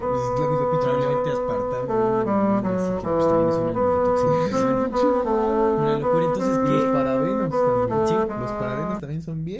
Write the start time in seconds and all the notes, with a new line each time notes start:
0.00 B3
1.87 A3
2.25 G3
2.62 F#3
3.03 E3
3.73 B3
4.51 C4
4.91 B3
5.24 A3
6.01 B3
6.37 C4
7.50 B3
7.89 A3
8.28 G#3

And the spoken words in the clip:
pues es la misma pinche Probablemente mamada. aspartamo, alguna madre así que pues también es una neurotoxina, pero bueno. pinche mamada, güey. Una locura. Entonces, Y ¿qué? los parabenos también. Sí. Los parabenos también son bien.